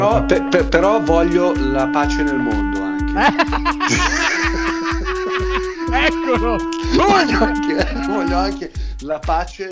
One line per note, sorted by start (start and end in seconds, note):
0.00 0.71 C#4
0.71 4.28 D4
4.32 5.02 E4
5.02 5.73 F#4
5.74 7.14 E4
7.14 7.86 D4
7.90 8.61 C#4